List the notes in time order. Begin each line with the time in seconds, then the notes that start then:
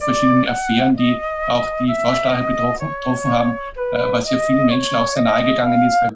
0.00 D5
0.45 F#5
0.96 D#5
1.87 E5
2.30 D#5
2.79 C#5
3.76 B4
4.25 D#5
4.70 C#5
5.15 D#5
5.63 F5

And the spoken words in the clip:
verschiedene Affären, die auch die Frau Stache betroffen, betroffen haben, äh, was ja vielen Menschen auch sehr nahe gegangen ist, weil